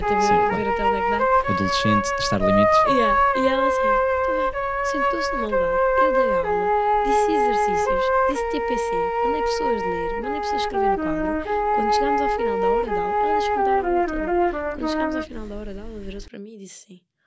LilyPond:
\new Staff \with { instrumentName = "flute" } { \time 4/4 \tempo 4 = 126 gis'4 ais'4. c''8 cis''4~ | cis''4 dis''4 cis''4 c''4~ | c''4. cis''2 c''8~ | c''4. gis'2~ gis'8~ |
gis'8 c''4 ais'2~ ais'8~ | ais'4. gis'4 g'8 dis'4 | gis'2 ais'4 gis'4~ | gis'8 g'8 f'8 dis'8 f'8 d'8 dis'4 | }